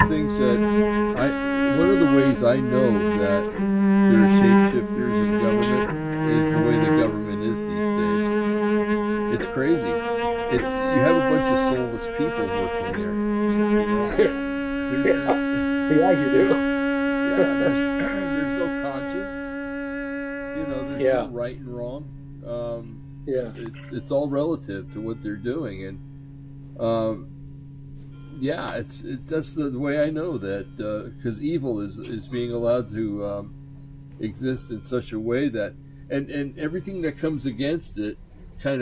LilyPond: \new Staff \with { instrumentName = "cello" } { \time 4/4 \tempo 4 = 51 gis4 cis'4 gis4 g4 | gis4 dis4 gis2 | ais4 c'4 ais4 gis4 | cis'1~ |
cis'2 cis2~ | cis1~ | cis1~ | cis1 | }